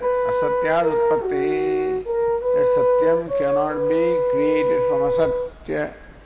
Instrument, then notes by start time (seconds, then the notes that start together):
horn
0.00 B4
0.81 A#4
1.21 F#4
2.05 A#4
2.41 B4
3.27 C#5
3.68 B4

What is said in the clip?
असत्याद उत्पत्ति सत्यम can be created from असत्य